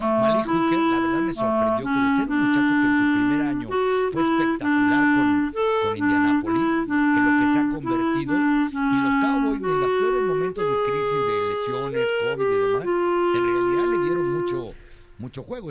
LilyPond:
\new Staff \with { instrumentName = "clarinet" } { \time 4/4 \tempo 4 = 131 a4 e'2 a4 | cis'4 d'2. | fis'4 e'4 d'2 | a'4 d'4 e'4 d'4~ |
d'4 e'4 d'4 cis'4~ | cis'4 fis'2 gis'4~ | gis'2 ais'4 g'4 | f'1 | }